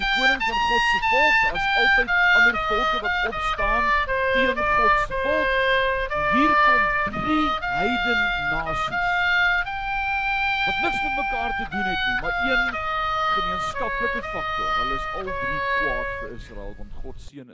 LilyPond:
\new Staff \with { instrumentName = "oboe" } { \time 4/4 \tempo 4 = 118 g''8. a''16 ais''4 a''4 g''4 | f''4 dis''4 f''8 dis''8 d''4 | c''4 d''4 c''2 | d''2 dis''4 f''4~ |
f''4 dis''8 f''4. g''4~ | g''2. fis''4 | f''4 dis''2 cis''4 | dis''2 cis''2 | }